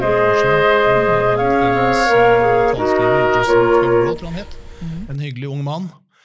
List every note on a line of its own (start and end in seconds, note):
0.00 1.39 G#3
0.00 2.05 G#4
0.00 1.37 C5
0.00 1.36 D#5
1.36 1.74 C#4
1.36 2.75 C#5
1.36 2.74 F5
1.74 2.08 C4
2.05 2.76 A#3
2.05 2.40 A#4
2.40 2.75 G#4
2.75 3.45 D#4
2.75 3.45 F#4
2.75 4.15 A#4
2.75 3.44 D#5
3.45 4.15 A#3
3.45 4.14 F4
3.45 4.15 C#5